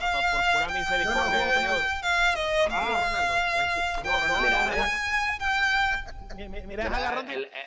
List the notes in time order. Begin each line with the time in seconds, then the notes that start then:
0.00 F5
0.68 G5
2.02 F5
2.35 D#5
2.70 F5
4.03 G5
4.72 G#5
5.39 G5